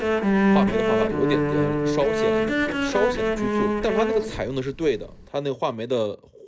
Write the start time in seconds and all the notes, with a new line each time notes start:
0.00 A3
0.22 G3
0.71 A3
1.10 D3
2.03 A3
2.48 D4
2.71 C#4
2.92 B3
3.16 A3
3.37 G#3
3.82 A3